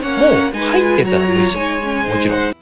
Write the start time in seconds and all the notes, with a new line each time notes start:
0.00 A#3 C#4 C#5 F#5
0.52 G#3 D#4 B4 G#5
0.78 F4
1.01 F#3 F#4 C#5 A#5
1.26 F4
1.53 G#3 D#4 G#5
1.83 C#4
2.03 D#4 C5
2.28 F#5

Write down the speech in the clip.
もう入ってたら無理じゃんもちろん。